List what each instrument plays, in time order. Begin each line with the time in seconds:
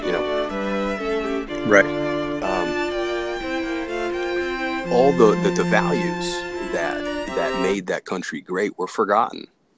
0.00 cello B3, viola D4, violin F#4 D5
0.25 cello A3
0.49 cello G3, violin B4 E5
0.97 cello A3, viola C#4, violin A4
1.22 violin G4
1.46 cello D3, viola D4, violin F4 D5
2.43 cello D4, viola F4, violin D5 A5
2.90 cello A#3, violin G5
3.40 cello C4, viola E4, violin C5
3.62 cello A#3
3.86 cello A3, viola F4, violin F5
4.12 cello A#3, violin G5
4.39 cello C4
4.58 viola E4
4.83 cello F3, viola F4, violin A5
6.29 cello F4
6.55 cello E4
6.78 cello D4, violin D5
7.04 violin A#5
7.26 cello C4, viola G4, violin E5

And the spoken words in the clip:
You know, right. Um, all the, the the values that that made that country great were forgotten.